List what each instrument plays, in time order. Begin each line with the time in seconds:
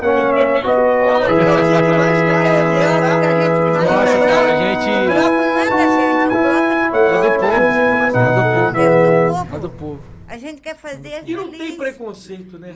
0.00 tuba A#3, trombone C#4, horn C#5, trumpet F#5
0.31 trumpet E5
0.62 tuba B3, trombone F#4, horn B4, trumpet D#5
1.27 tuba E3, trombone G#4, trumpet E5
3.83 tuba B3, trombone D#4, trumpet F#5
5.05 trombone E4, tuba E4, trumpet G#5
5.66 tuba D#4, trombone F#4, trumpet A5
6.28 tuba E4, trombone E4, trumpet G#5
6.89 tuba A3, horn C#5, trumpet F#5
7.22 trumpet G#5
7.41 trumpet A5
7.50 tuba B3, horn B4, trumpet G#5
8.12 tuba B2, trombone D#4, trumpet F#5
8.42 horn A4
8.73 tuba E3, trombone B3, horn G#4, trumpet E5